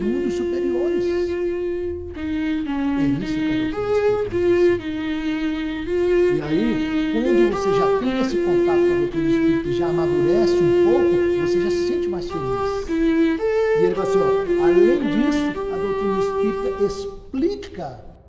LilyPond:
\new Staff \with { instrumentName = "viola" } { \time 4/4 \tempo 4 = 112 f'1 | dis'4 cis'4 dis'4 gis'4 | f'4 dis'2 f'4 | dis'4. f'8 g'4 c'8 f'8~ |
f'4 e'4 f'2~ | f'2. g'4 | e'4 a'4 g'4 f'4 | d'4 g'2. | }